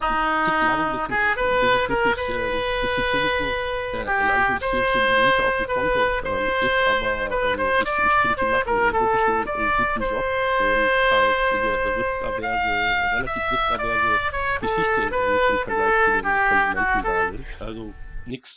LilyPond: \new Staff \with { instrumentName = "oboe" } { \time 4/4 \tempo 4 = 111 dis'2 gis'8 b'4 ais'8 | b'2.~ b'8 g'8~ | g'8 c''2 b'4 c''8~ | c''4. b'8 c''8 d''4 c''8 |
ais'8 a'4 d''4 c''4.~ | c''2. f''4~ | f''8 e''4 d''4 cis''8 a'4 | b'4 a'4 g'4 fis'8 a'8 | }